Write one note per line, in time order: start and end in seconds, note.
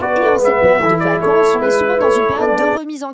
0.00 0.20 B3
0.00 0.39 F#4
0.00 0.80 B4
0.00 0.41 D5
0.21 0.39 A3
0.39 0.59 G#3
0.39 0.79 B3
0.39 0.99 E5
0.61 0.79 F#3
0.79 1.19 E3
0.79 2.38 E4
0.79 1.00 A4
0.99 1.21 G#4
0.99 1.19 D5
1.20 1.59 A3
1.20 1.61 A4
1.20 1.61 C#5
1.59 1.99 G#3
1.59 1.99 B4
1.59 2.21 B4
1.99 2.38 A3
1.99 2.39 C#5
2.21 2.58 A4
2.38 2.77 B3
2.38 2.77 D4
2.38 2.77 D5
2.58 2.77 G#4